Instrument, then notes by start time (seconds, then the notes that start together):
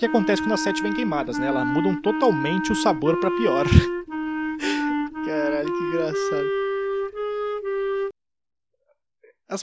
clarinet
0.00 D#4
1.29 D4
2.01 D#4
3.01 F4
4.07 D#4
4.58 D4
5.11 D#4
5.61 F4
6.08 G4
7.12 G#4
7.61 G4